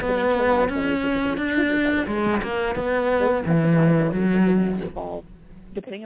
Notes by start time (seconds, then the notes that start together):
0.00 B3
0.68 C#4
1.37 D4
2.07 G#3
2.42 A#3
2.75 B3
3.45 E3
4.11 F#3